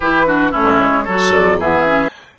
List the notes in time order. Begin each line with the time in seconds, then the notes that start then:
0.00 E3 E4 G4 B4
0.26 D4 F#4
0.51 A3 C#4 E4 C#5
0.80 G#3
1.04 F#3 F#4 A4
1.32 D5
1.58 E3 B3 G#4 E5
1.86 C#4